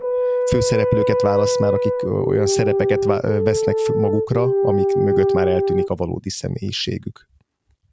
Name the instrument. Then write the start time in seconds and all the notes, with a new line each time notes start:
horn
0.00 B4
2.15 G4
3.24 A4
4.30 G4